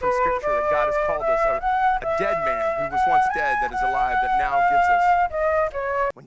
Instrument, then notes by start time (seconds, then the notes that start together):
flute
0.01 B4
0.42 D5
1.19 E5
1.60 F#5
2.02 E5
2.90 F#5
3.29 G#5
3.71 F#5
4.49 F5
5.29 D#5
5.72 C#5